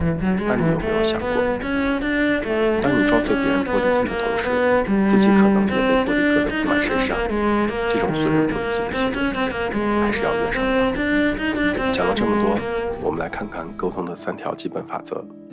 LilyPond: \new Staff \with { instrumentName = "cello" } { \time 4/4 \tempo 4 = 148 e8 fis8 gis8 e8 a4 b4 | cis'4 d'4 a4 d'4 | cis'4 b4 ais4 b4 | g2 c'4 d'4 |
dis'8 d'8 c'8 ais8 gis4 ais4 | dis4 ais4 c'8 cis'8 c'8 ais8 | gis4 ais4 c'4 d'4 | dis'8 d'8 c'8 ais8 gis4 ais4 | }